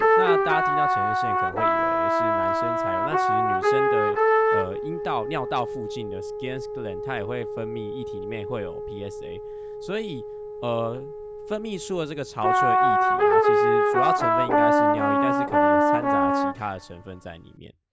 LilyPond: \new Staff \with { instrumentName = "trombone" } { \time 4/4 \tempo 4 = 116 a'8 g'8 fis'2 e'4~ | e'2 fis'4 gis'4 | a'4 gis'2.~ | gis'1~ |
gis'1~ | gis'1 | fis'4. gis'16 a'16 gis'4 fis'8 e'8 | d'4 cis'4 d'4 cis'4 | }